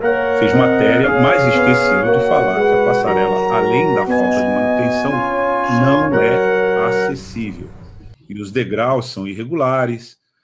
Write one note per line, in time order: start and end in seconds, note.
0.00 0.51 A#3
0.00 1.03 A#4
0.00 0.52 C#5
0.00 1.03 F#5
0.51 1.02 C4
0.51 1.03 D#5
1.03 1.53 C#4
1.03 2.06 G#4
1.03 2.56 C#5
1.03 2.03 F5
1.53 2.04 B3
2.03 2.53 A#3
2.03 5.10 F#4
2.03 3.05 F#5
2.53 3.04 G#3
2.53 3.04 B4
3.04 4.06 F#3
3.04 4.06 A#4
3.04 4.08 A#5
4.06 5.08 B3
4.06 5.10 D#5
4.06 6.12 G#5
5.08 6.10 C#4
5.08 6.11 F4
5.08 7.13 C#5
6.11 7.14 F#3
6.11 7.13 A#4
6.11 7.14 F#5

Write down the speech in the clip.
fez matéria, mas esqueceu de falar que a passarela, além da falta de manutenção, não é acessível. E os degraus são irregulares,